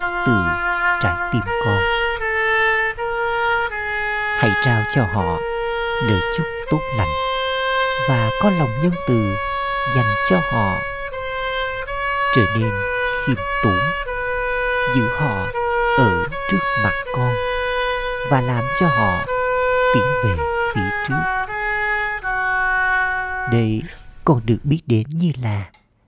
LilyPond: \new Staff \with { instrumentName = "oboe" } { \time 4/4 \tempo 4 = 81 f'2 ais'4 a'4 | ais'4 gis'2 ais'4~ | ais'4 c''2. | cis''2. c''4 |
cis''4 b'4 cis''4 b'4~ | b'4 ais'4 cis''4 b'4~ | b'4 cis''4 b'4. ais'8 | gis'8 fis'8 gis'4 fis'2 | }